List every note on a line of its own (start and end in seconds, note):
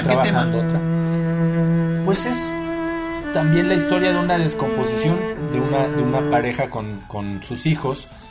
0.00 2.14 E3
2.16 3.22 E4
3.22 4.29 D4
4.29 5.36 A3
5.37 6.44 D3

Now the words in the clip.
Estoy trabajando otra. Pues es también la historia de una descomposición de una, de una pareja con, con sus hijos